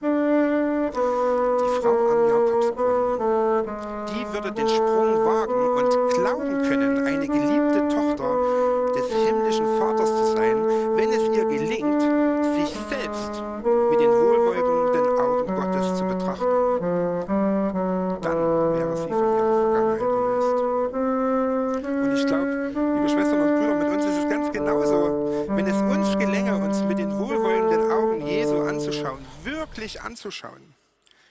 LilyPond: \new Staff \with { instrumentName = "bassoon" } { \time 4/4 \tempo 4 = 66 d'4 b4 ais4 b8 a8 | gis4 a4 b4 cis'4 | d'4 b4 a2~ | a4 d'4 gis4 ais4 |
b4 fis4 b8 f8 g8 fis8 | e4 a4 b4 c'4 | cis'4 d'2 d4 | g2 a4 d4 | }